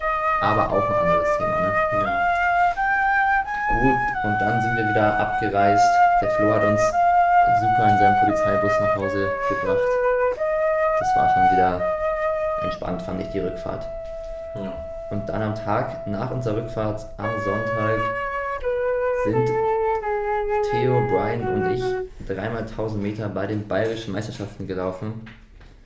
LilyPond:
\new Staff \with { instrumentName = "flute" } { \time 4/4 \tempo 4 = 87 dis''4 d''4 dis''4 f''4 | g''4 gis''4 fis''2 | f''4 dis''4 f''4 fis''4 | dis''4 cis''4 b'4 dis''4 |
fis''4 dis''4. e''4.~ | e''1~ | e''4 cis''2 b'4 | a'4 gis'2 fis'4 | }